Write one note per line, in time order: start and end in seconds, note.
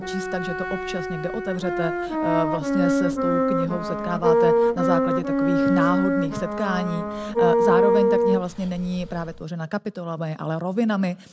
0.00 1.58 F#4
1.61 2.09 F4
2.09 2.60 D#4
2.60 3.12 C#4
3.15 3.67 C4
3.67 4.20 G#3
4.21 4.74 A#3
4.75 5.22 C4
5.22 6.27 C#4
6.29 7.33 G#3
7.33 8.39 A#3